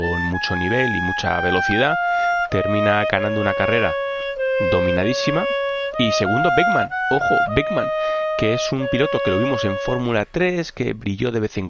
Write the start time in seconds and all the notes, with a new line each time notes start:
0.00 A5
0.32 G#5
1.22 G5
1.86 F5
2.49 D#5
3.15 C#5
4.37 C5
5.00 C#5
5.92 D#5
6.23 F5
6.89 F#5
7.19 F5
7.47 D#5
8.79 C#5